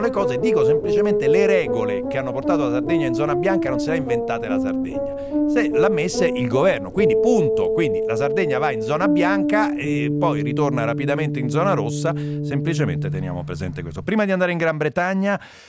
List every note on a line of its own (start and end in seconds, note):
0.00 0.18 C4
0.19 0.40 B3
0.40 0.81 A3
0.82 1.22 G#3
1.22 1.62 A3
1.65 2.03 B3
2.03 2.43 C#4
2.43 2.83 D4
2.86 3.27 E4
3.27 3.46 F4
3.46 3.66 E4
3.67 3.86 D4
3.86 4.06 C4
4.06 4.47 A#3
4.47 4.88 C4
4.92 5.30 C#4
5.30 5.71 D4
5.71 6.12 A3
6.13 6.50 B3
6.50 6.91 C#4
6.97 9.00 A3
9.00 9.81 D4
9.81 13.08 D3